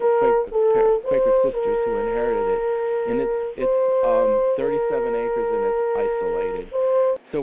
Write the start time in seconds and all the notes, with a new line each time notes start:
0.00 A#4
0.51 A4
1.04 C5
1.53 A#4
3.58 C5
4.59 A#4
6.71 C5